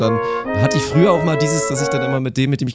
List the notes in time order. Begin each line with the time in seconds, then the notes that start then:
0.00 A#3 F4 A#4 C#5
0.43 C4 D#4 G#4 D#5
0.89 C#4 E5
1.12 D#4
1.29 A3 E4 C#5
1.75 A#3 C#4 F#5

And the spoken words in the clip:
Dann hatte ich früher auch mal dieses, dass ich dann immer mit dem, mit dem ich